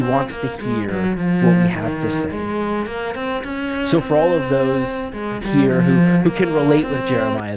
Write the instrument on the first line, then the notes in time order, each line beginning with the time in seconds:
cello
0.00 C4
0.30 A#3
0.60 G#3
0.91 F#3
1.17 F3
1.73 D#3
2.31 G#3
2.86 A#3
3.15 C4
3.44 C#4
3.99 C4
5.13 G#3
5.44 G3
5.69 F3
6.26 A#3
6.82 C4